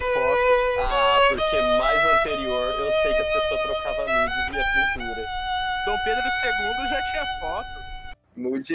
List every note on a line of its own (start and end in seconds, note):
0.00 0.87 B4
0.90 1.35 C#5
1.37 1.82 D#5
1.82 2.27 E5
2.28 4.06 D#5
4.06 4.27 E5
4.27 4.49 F#5
4.52 4.97 G5
4.99 8.13 F#5